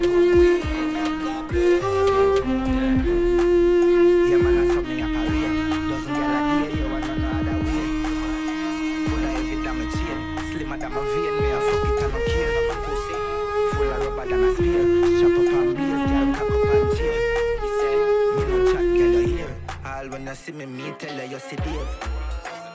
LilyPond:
\new Staff \with { instrumentName = "viola" } { \time 4/4 \tempo 4 = 99 f'4 dis'4. f'8 g'4 | c'4 f'2. | dis'2 d'4 dis'4~ | dis'1~ |
dis'2 gis'2 | ais'4 gis'2~ gis'8 fis'8 | f'2 cis'4 gis'4 | ais'4 gis'4. fis'8 f'4 | }